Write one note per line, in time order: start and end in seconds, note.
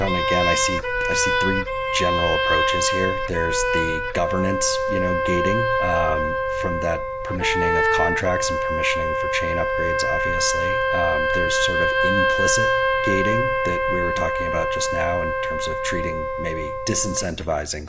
0.00 0.82 C5
0.83 1.65 B4
1.65 3.30 C5
3.32 4.14 B4
4.14 7.39 C5
7.39 8.21 A4
8.23 17.26 C5